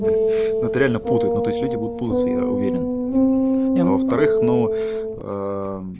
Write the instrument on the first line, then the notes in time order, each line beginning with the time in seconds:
tuba
0.00 A3
1.04 A#3
2.10 B3
3.12 C4
4.15 A3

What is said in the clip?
ну это реально путает. Ну, то есть люди будут путаться, я уверен. Не, а ну, во-вторых, ну, э,